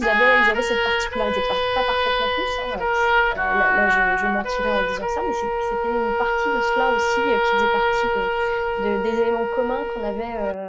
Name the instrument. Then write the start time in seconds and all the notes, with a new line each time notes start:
oboe
0.01 G#4
0.54 A#4
1.11 B4
2.79 A#4
3.35 F#4
4.44 B4
5.01 A#4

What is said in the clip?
Ils avaient ils avaient cette particularité, pas, parfaitement tous. Hein. là, là je, je, mentirais en disant ça, mais c'était une partie de cela aussi qui faisait partie de, de des éléments communs qu'on avait